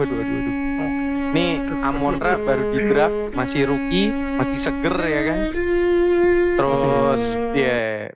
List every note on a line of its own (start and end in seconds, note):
0.00 2.21 C#4
2.21 3.32 G#3
3.33 4.97 C#4
4.97 5.53 D#4
5.54 6.65 F4
6.66 7.77 A#3